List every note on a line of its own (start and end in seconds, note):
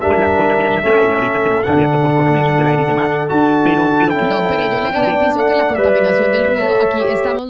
0.00 0.82 G3
0.00 0.81 D4
0.00 0.82 A#4
0.00 1.63 E5
0.81 1.64 A3
0.81 1.64 C#4
0.81 4.92 A4
1.63 3.31 D3
1.63 3.28 D4
1.63 3.27 F#5
3.28 4.13 D4
3.28 4.10 F#4
3.28 4.10 A5
4.10 4.95 C#4
4.10 4.92 E4
4.10 5.33 G5
4.92 5.35 B3
4.92 5.75 D4
4.92 6.57 D5
5.35 5.76 A3
5.35 5.74 F#5
5.74 6.58 G3
5.74 6.59 B4
5.74 7.39 E5
6.57 7.39 A3
6.57 7.00 A4
6.57 7.39 C#5
7.00 7.39 G4